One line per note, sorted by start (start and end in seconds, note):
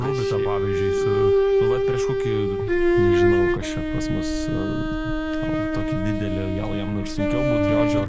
0.01 2.67 G4
2.67 3.57 F4
3.61 7.16 D#4
7.16 8.06 D4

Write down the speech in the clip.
Rubitą, šiaip- pavyzdžiui, su... Nu, vad prieš kokį, nežinau, kas čia pas mus, uh, tokį didelį, gal jam ir sunkiau būtų. Džordžo nežinau.